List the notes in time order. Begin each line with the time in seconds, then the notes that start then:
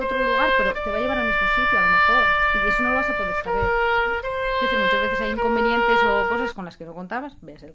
0.00 C5
0.74 D5
3.45 A#4
4.22 C5
5.36 A#4